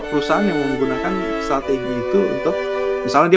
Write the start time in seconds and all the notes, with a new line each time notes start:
0.00 D4 A4 F#5
0.79 C#4 E4 E5
1.61 B3 F#4 B4 D5
2.41 G4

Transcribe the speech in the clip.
perusahaan yang menggunakan strategi itu untuk misalnya